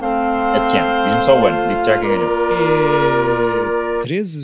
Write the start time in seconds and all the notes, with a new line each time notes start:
0.00 A3 C4 C5 F5
1.39 F4
2.02 A#3 A#4 D5